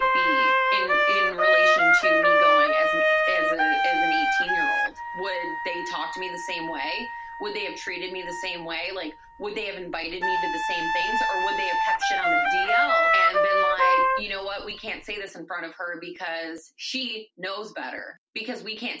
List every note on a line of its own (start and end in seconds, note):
0.00 0.87 C5
0.87 1.32 D5
1.38 1.78 D#5
1.78 2.00 F5
2.02 2.23 D#5
2.23 2.66 D5
2.66 3.55 D#5
3.57 4.45 G5
4.45 4.89 G#5
4.89 10.21 A#5
10.21 11.99 A5
12.00 12.22 G5
12.22 12.44 F5
12.44 12.67 G5
12.67 12.88 F5
12.88 13.32 E5
13.33 13.78 D5
13.78 14.23 C5